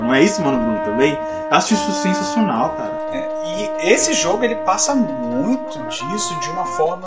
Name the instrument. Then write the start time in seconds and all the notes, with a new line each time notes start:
trombone
0.00 D#4
1.69 D4
2.58 D#4
5.99 F4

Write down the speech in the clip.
Não é isso, mano, Bruno, também? Acho isso sensacional, cara. É, e esse jogo, ele passa muito disso de uma forma,